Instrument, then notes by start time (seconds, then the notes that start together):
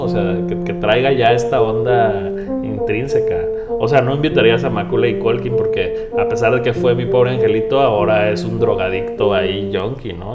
tuba
0.01 F3
1.25 A#3
1.55 A3
1.85 G3
2.46 C4
2.77 A#3
3.07 A3
3.67 A#3
4.30 F3
4.90 G3
5.49 A3
6.11 A#3
6.75 F3
7.05 G3
7.35 A3
7.97 F3
8.59 A#3
9.17 G3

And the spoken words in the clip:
O sea, que, que traiga ya esta onda intrínseca. O sea, no invitarías a Macaulay Culkin porque a pesar de que fue mi pobre angelito, ahora es un drogadicto ahí yonki, ¿no?